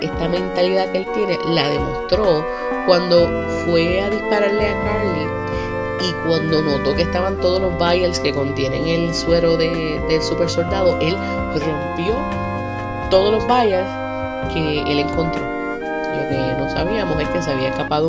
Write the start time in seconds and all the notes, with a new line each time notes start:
0.00 F#3 C#4 A#4 F#5
1.03 A#3 F#4 C#5
2.11 B3 B4 D5
3.15 E3 G4 E5
4.19 A3 A4 C5
4.71 G3
5.24 F3 D5
6.30 G3 G4 B4
7.36 C3 C5 E5
9.46 C4
10.00 A#3
10.52 G#3 C4 F5
11.06 G3
11.59 F3 F4 G#5
12.13 G3
12.62 G#3
13.18 A#3
13.69 C4 D#4 G5
14.73 D4 F4 F5
15.27 A#4
15.79 D#4 G5
16.84 C4 C5 G#5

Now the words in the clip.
esta mentalidad que él tiene, la demostró cuando fue a dispararle a Carly y cuando notó que estaban todos los vials que contienen el suero de, del super soldado, él rompió todos los vials que él encontró. Lo que no sabíamos es que se había escapado